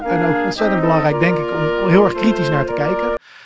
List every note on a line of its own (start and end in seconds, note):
0.00 0.55 A#3
0.00 0.55 D4
0.00 0.56 G#4
0.00 0.53 F5
0.55 1.07 C4
0.55 1.07 D#4
0.55 0.81 G4
0.55 1.08 D#5
0.81 1.07 A4
1.07 2.13 A#3
1.07 3.17 F4
1.07 2.13 A#4
1.07 2.13 D5
2.13 2.66 A3
2.13 2.66 C5
2.13 2.68 C5
2.66 3.17 A#3
2.66 3.17 A#4
2.66 3.17 D5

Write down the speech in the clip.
En ook ontzettend belangrijk, denk ik, om heel erg kritisch naar te kijken.